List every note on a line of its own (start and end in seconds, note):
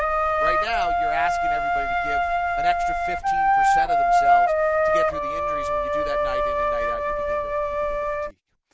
0.00 0.64 D#5
0.65 3.21 F5
3.22 3.86 G5
3.87 4.47 F5
4.47 5.10 D#5
5.11 8.30 D5